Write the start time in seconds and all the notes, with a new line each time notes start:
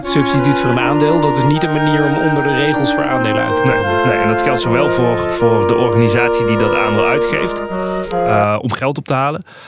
0.00 C#4 F4 C#5 G#5
0.37 B4
0.78 D4 A#4 A#5
1.52 D#4 G5
2.72 D4
3.08 C4 C5
3.46 A#3
3.82 A3 F4 F5
4.61 F3 A#4 D#5
5.00 A4
5.38 A#3 A#4 D5
6.55 B3
6.94 A#3
7.28 G#3
7.66 F#3 F#4 D#5
8.06 F3 G#4 F5